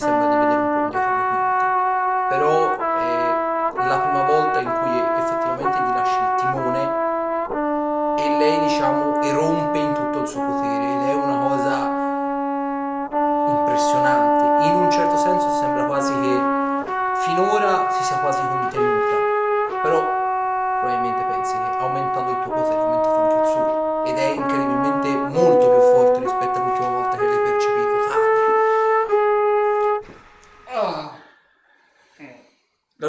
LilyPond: \new Staff \with { instrumentName = "trombone" } { \time 4/4 \tempo 4 = 64 d'4 fis'2 e'4 | fis'4 e'4 fis'4 e'4 | d'2. cis'4~ | cis'2 d'2~ |
d'4 cis'4 fis'2 | gis'4 fis'2. | dis'2 cis'4 b4 | fis'4 gis'4 a'4 gis'4 | }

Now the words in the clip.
sembra di vedere un po' dietro le quinte, però è la prima volta in cui effettivamente gli lasci il timone e lei diciamo erompe in tutto il suo potere ed è una cosa impressionante. In un certo senso ti sembra quasi che finora si sia quasi contenuta, però probabilmente pensi che aumentando il tuo potere è aumentato anche il suo ed è incredibilmente molto più forte rispetto all'ultima volta che l'hai percepito tale. La